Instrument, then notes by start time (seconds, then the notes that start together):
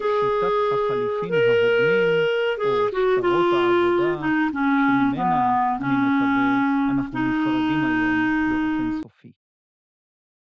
clarinet
0.00 G#4
1.29 A#4
2.57 G#4
2.91 F#4
3.21 F4
4.18 D#4
4.52 C#4
5.15 B3
5.79 C#4
7.13 D#4